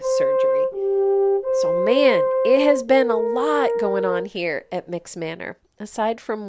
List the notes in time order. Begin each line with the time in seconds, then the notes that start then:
0.00 C5
0.72 G4
1.43 C5
2.88 A#4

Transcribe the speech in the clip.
surgery. So, man, it has been a lot going on here at Mix Manor, aside from